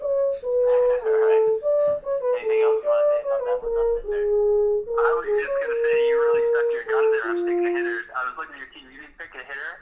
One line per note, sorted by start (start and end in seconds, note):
0.00 0.40 C#5
0.42 1.02 B4
1.02 1.61 A4
1.61 2.02 D5
2.03 2.20 C#5
2.20 2.40 B4
2.42 2.83 A4
2.83 3.23 D5
3.23 3.40 C#5
3.40 3.60 B4
3.62 4.03 A#4
4.04 4.85 G#4
4.86 5.24 A#4
5.24 5.44 G#4
5.45 5.64 C#5
5.64 6.85 A#4
6.86 7.24 A4
7.24 8.04 F4